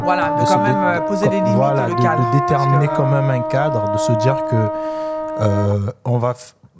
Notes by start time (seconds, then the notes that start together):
0.00 D4
0.94 D#4
1.89 F4
2.84 D#4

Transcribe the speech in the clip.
Voilà, de quand même, euh, poser les limites voilà, et le de- cadre, De, déterminer que, quand même un cadre, de se dire que euh, on va,